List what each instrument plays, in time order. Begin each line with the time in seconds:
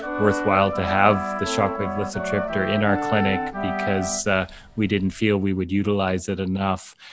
0.00 bassoon B3, clarinet D4, oboe F#4, flute D5
0.71 bassoon G3, clarinet B3, oboe E4
1.42 bassoon A3, clarinet C4, flute C#5
1.76 bassoon G3, clarinet B3
2.12 bassoon F#3, clarinet A3, oboe F#4, flute D5
2.47 bassoon E3, oboe G4, flute E5
2.82 bassoon D3, clarinet D4, oboe A4, flute F#5
3.17 clarinet C4
3.52 bassoon G3, clarinet B3, oboe G4, flute E5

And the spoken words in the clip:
worthwhile to have the shockwave lithotripter in our clinic because uh, we didn't feel we would utilize it enough